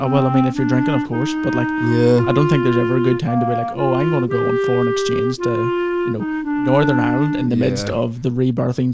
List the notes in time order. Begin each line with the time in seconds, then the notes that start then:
0.00 C4
0.53 D4
1.09 D#4
2.15 F4
3.22 A#3
3.75 F4
4.27 G4
5.38 F4
6.16 D#4
6.43 D4